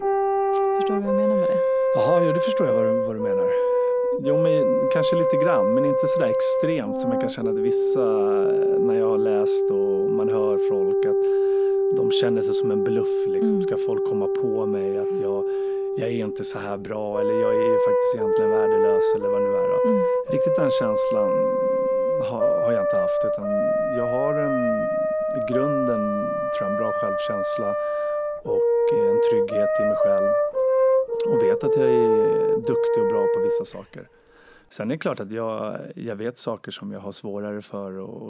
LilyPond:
\new Staff \with { instrumentName = "horn" } { \time 4/4 \tempo 4 = 57 g'4 c''2 b'4 | c''2~ c''8 c'8 g'4~ | g'1~ | g'1~ |
g'16 b'4 a'4 b'4 c''8.~ | c''4~ c''16 d''4 dis''4.~ dis''16~ | dis''16 d''2~ d''8. ais'4 | dis''8 d''8 c''8 ais'8 a'4 ais'4 | }